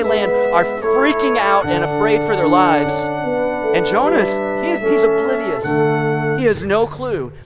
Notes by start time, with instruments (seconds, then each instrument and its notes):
0.00 tuba G#3, trombone B3, horn B4, trumpet E5
0.81 tuba A3, trombone E4, horn A4, trumpet C#5
1.60 tuba D3, trombone D4, trumpet F#5
2.42 tuba D4
2.84 tuba C#4
3.23 tuba B3, horn B4
3.62 tuba A3
4.03 tuba G3, trumpet E5
4.79 tuba A3, trombone C#4, horn A4
5.62 tuba D3, trombone A3, trumpet F#5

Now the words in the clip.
land, are freaking out and afraid for their lives. And Jonah, he, he's oblivious. He has no clue.